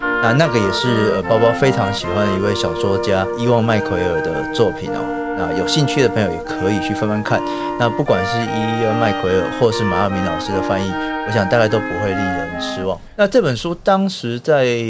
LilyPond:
<<
  \new Staff \with { instrumentName = "flute" } { \time 4/4 \tempo 4 = 149 ais'8 c''8 d''4 dis''4 f''4~ | f''4 dis''4 d''2~ | d''4 g''2. | f''1 |
g''4. gis''8 ais''2 | f''4 g''2 gis''4 | ais''4 g''8 gis''4. g''4~ | g''4 gis''4 f''4 dis''4 | }
  \new Staff \with { instrumentName = "oboe" } { \time 4/4 f'4 ais'2 a'4 | ais'4 c''4 ais'2~ | ais'1~ | ais'1~ |
ais'1 | d''4 dis''2. | d''4 dis''4 ais'2~ | ais'4 gis'2. | }
  \new Staff \with { instrumentName = "clarinet" } { \time 4/4 d'8 dis'8 f'4 g'4 c'4~ | c'4 f'2.~ | f'4 dis'2. | d'1 |
dis'2 f'2 | ais'2. dis'4 | f'4 dis'4 f'4 dis'4~ | dis'2 cis'4 c'4 | }
  \new Staff \with { instrumentName = "bassoon" } { \time 4/4 ais,4 ais8 a8 g4 f4 | g4 a4 ais2~ | ais4 dis2. | ais1 |
dis'2 d'2 | ais4 dis'4 d'4 c'4 | ais4 c'4 d'4 dis'4~ | dis'4 c'4 cis'4 gis4 | }
>>